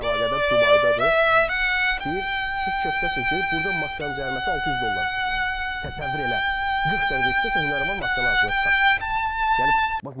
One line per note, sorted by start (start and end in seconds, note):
0.02 0.99 D5
0.99 1.49 E5
1.49 1.99 F#5
2.00 4.00 G5
4.00 6.00 F#5
6.00 8.00 G5
8.01 8.49 F#5
8.49 8.99 G5
9.00 10.00 A5